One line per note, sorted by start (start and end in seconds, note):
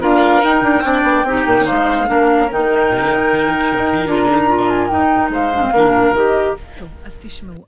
0.00 0.43 D4
0.00 0.42 F4
0.00 0.83 A#4
0.00 0.43 F5
0.42 0.83 D#4
0.42 0.62 D#4
0.42 1.66 G5
0.62 0.83 D4
0.83 1.03 C4
0.83 1.24 D4
0.83 1.27 D5
1.03 1.23 B3
1.23 1.44 C4
1.23 2.06 D#4
1.23 1.65 G4
1.46 1.67 A#3
1.65 2.08 G#3
1.65 2.06 C5
1.65 2.49 F5
2.06 2.50 A#3
2.06 2.47 D4
2.06 5.32 A#4
2.51 3.75 D#3
2.51 4.07 D#4
2.51 4.08 G5
3.75 4.05 D#4
4.05 4.89 D4
4.05 4.28 F4
4.05 4.69 A#5
4.29 4.48 D#4
4.48 4.89 F4
4.69 4.87 G#5
4.87 5.52 D#4
4.87 5.29 D#4
4.87 5.29 G5
5.29 5.71 G#3
5.29 5.73 C5
5.29 6.14 F5
5.54 5.61 D4
5.61 5.72 C4
5.71 6.11 A#3
5.71 6.15 D4
5.71 6.57 A#4
6.11 6.53 D#3
6.11 6.57 G4
6.11 6.56 D#5